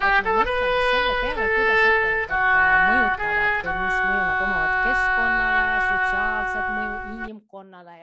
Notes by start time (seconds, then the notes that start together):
0.00 G4
0.24 A4
0.45 B4
1.36 A4
2.29 F#4
3.18 G#4
3.64 F#4